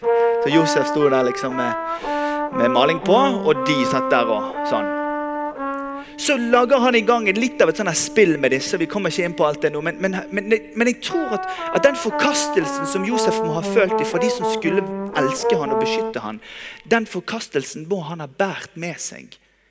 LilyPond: \new Staff \with { instrumentName = "trombone" } { \time 4/4 \tempo 4 = 119 ais4 d'4 g'4 e'4 | d'4 c'4 g4 c'4~ | c'4 d'2 cis'4 | d'1~ |
d'1~ | d'2 fis'4 e'4 | d'4 cis'4 a4 g8 a8 | b8 a8 g4 c'8 ais8 a4 | }